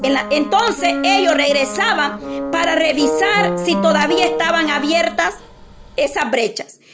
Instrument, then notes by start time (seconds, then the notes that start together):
bassoon
0.00 G#3
0.76 C#4
1.47 G#3
2.19 C#3
2.97 D#3
3.34 F3
3.69 G3
4.06 D#3
4.43 G#3